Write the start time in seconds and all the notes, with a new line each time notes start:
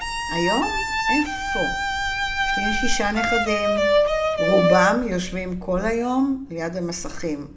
0.00 A#5
0.62 A5
1.25 G5
3.15 F5
3.46 D#5
3.77 D5
4.07 D#5
4.36 D5